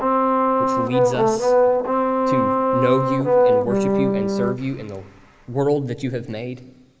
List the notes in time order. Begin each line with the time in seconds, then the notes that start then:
0.00 C4
0.90 B3
1.15 A3
1.38 B3
1.86 C4
3.23 B3
3.65 G3